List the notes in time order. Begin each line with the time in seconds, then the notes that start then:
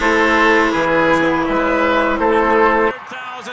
0.00 A3 E4 A4 C5
0.71 E3 G#4 B4
1.44 G#3 B4 E5
2.19 A3 A4 C5